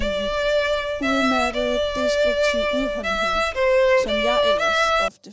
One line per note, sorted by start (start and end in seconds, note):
0.00 1.01 D5
1.01 1.52 E5
1.53 3.03 D5
3.03 3.54 E5
3.54 4.05 C5
4.08 4.59 D5
4.59 5.08 E5